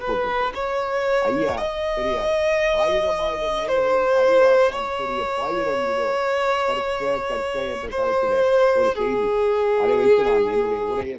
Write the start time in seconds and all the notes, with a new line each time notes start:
0.00 B4
0.54 C#5
1.57 D#5
3.67 C5
4.71 C#5
7.91 C5
8.95 G#4